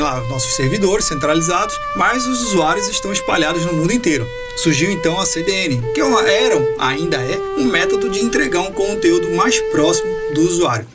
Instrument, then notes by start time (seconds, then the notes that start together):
viola
0.00 C5
0.99 D5
2.43 C5
2.66 B4
2.90 C5
3.86 B4
5.82 A4
6.78 G4
8.72 A4